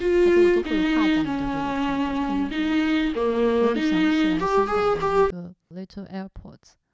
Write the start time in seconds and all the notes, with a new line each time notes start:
0.00 F4
0.65 D#4
1.25 C#4
2.51 D#4
3.15 A#3
3.75 D#4
4.39 G4
4.67 G#4
5.00 G4